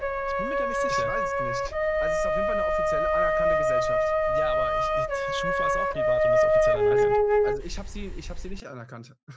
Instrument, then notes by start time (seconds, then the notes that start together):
flute
0.00 C#5
1.71 D#5
5.09 C#5
5.93 D#5
6.74 G#4